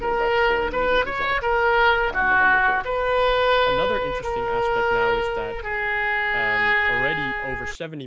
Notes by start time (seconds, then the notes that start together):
0.00 A#4
0.72 B4
1.05 C#5
1.41 A#4
2.13 F#4
2.84 B4
4.23 A#4
5.62 G#4